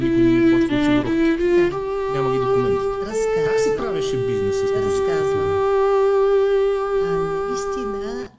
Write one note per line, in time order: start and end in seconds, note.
0.00 0.69 E4
0.69 1.03 D4
1.05 1.38 E4
1.38 1.71 F4
1.71 3.09 G4
3.09 3.77 A4
3.77 8.26 G4